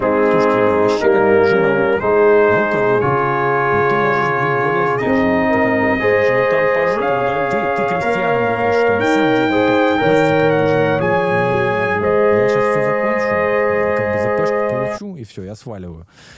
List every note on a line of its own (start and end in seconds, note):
0.00 0.98 G#3
0.00 0.99 C4
0.00 1.48 D#4
0.00 1.00 G#4
1.00 2.01 G3
1.00 2.01 A#3
1.00 2.00 A#4
1.51 1.99 C#4
1.99 3.01 G#3
1.99 3.00 D#4
1.99 5.49 G#4
1.99 3.00 C5
3.00 5.02 C#3
3.00 5.00 F4
3.00 4.97 C#5
4.97 5.99 D#4
4.97 6.97 D#5
5.05 6.00 C4
5.49 5.99 A#4
5.99 6.99 G#3
5.99 7.99 G#4
5.99 6.98 C5
6.98 7.99 C#4
6.98 9.48 C#5
6.98 9.00 F5
8.00 8.99 A#3
8.00 9.50 A#4
8.99 9.99 D#4
8.99 10.50 G5
9.49 9.98 G#4
9.49 9.99 C5
9.98 10.99 D#3
9.98 10.98 A#4
9.98 11.99 C#5
10.50 11.00 F#5
10.99 11.49 F3
10.99 14.98 G#4
10.99 12.00 G#5
11.51 11.99 F#3
11.99 14.98 G#3
11.99 14.98 C5
11.99 14.98 D#5